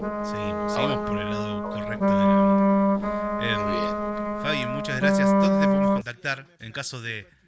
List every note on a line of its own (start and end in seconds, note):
0.00 1.99 G#3
1.99 2.99 G3
3.00 5.00 G#3
5.00 6.00 G3